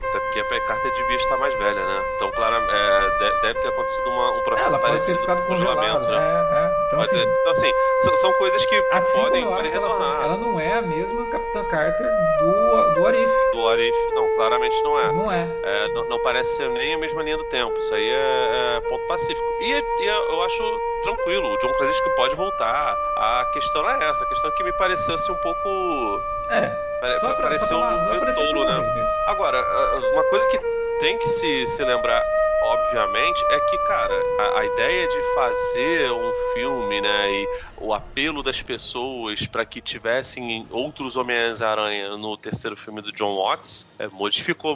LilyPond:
\new Staff \with { instrumentName = "flute" } { \time 4/4 \tempo 4 = 51 c''2 d''4 c''4~ | c''4 d''4 c''2 | ais'2 dis''8 d''8 c''8 ais'8 | a'4 ais'2 a'4 |
ais'2 c''4 d''4~ | d''2. dis''4~ | dis''4 d''8 c''8 ais'4 dis''4 | d''4 b'2. | }